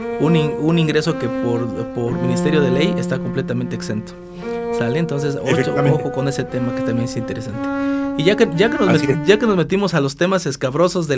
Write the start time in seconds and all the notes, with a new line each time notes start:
0.00 A#3
1.04 C4
2.09 F3
4.42 A#3
5.45 B3
6.48 C4
7.51 C#4
8.54 D4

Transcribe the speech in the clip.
un, un ingreso que por, por Ministerio de Ley está completamente exento. ¿Sale? Entonces, ocho, ojo con ese tema que también es interesante. Y ya que, ya que, nos, ya que nos metimos a los temas escabrosos de